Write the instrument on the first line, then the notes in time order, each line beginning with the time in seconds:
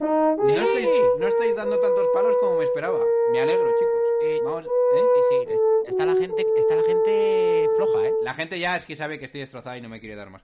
horn
0.01 D#4
0.38 G#4
0.60 A#4
0.82 B4
1.19 A#4
1.62 B4
2.84 A#4
4.64 B4
5.46 A4
5.87 F#4
6.29 A4